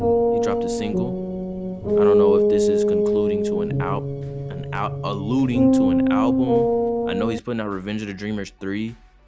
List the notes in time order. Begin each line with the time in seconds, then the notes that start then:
0.00 A#3
0.91 F#3
1.85 G#3
3.69 C#3
5.54 C4
6.47 A#3